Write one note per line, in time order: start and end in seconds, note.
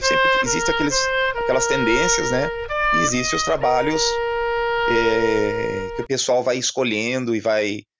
0.01 0.45 C5
0.45 0.90 A#4
0.90 1.34 C5
1.34 2.68 A#4
2.69 3.11 D5
3.11 3.56 D#5
3.60 6.07 A#4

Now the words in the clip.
Sempre existe aqueles, aquelas tendências, né? E existem os trabalhos é, que o pessoal vai escolhendo e vai